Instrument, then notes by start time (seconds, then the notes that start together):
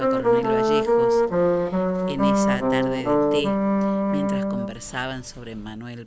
bassoon
0.00 C4
0.23 A#3
0.42 A3
0.85 A#3
1.30 F3
1.71 F#3
2.18 G3
2.58 C3
3.04 D3
3.42 G3